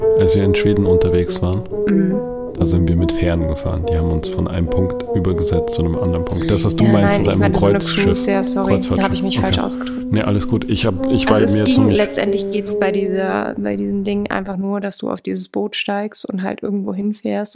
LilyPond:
\new Staff \with { instrumentName = "tuba" } { \time 4/4 \tempo 4 = 142 a4 gis4 a4 fis4 | gis8 e8 b4 e4 e'4 | cis'4 ais4 fis4 b4 | ais8 gis8 ais4 b4 e4~ |
e2. b4~ | b1~ | b2 c'4 cis'4~ | cis'4 g4 gis2 | }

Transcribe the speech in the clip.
Als wir in Schweden unterwegs waren. Mhm. Da sind wir mit Fähren gefahren. Die haben uns von einem Punkt übergesetzt zu einem anderen Punkt. Das, was du ja, meinst, nein, ist einfach ein Kreuzschiff. So ja, sorry, da habe ich mich okay. falsch ausgedrückt. Nee, alles gut. Ich, hab, ich also war mir ging, Letztendlich geht es bei, bei diesem Ding einfach nur, dass du auf dieses Boot steigst und halt irgendwo hinfährst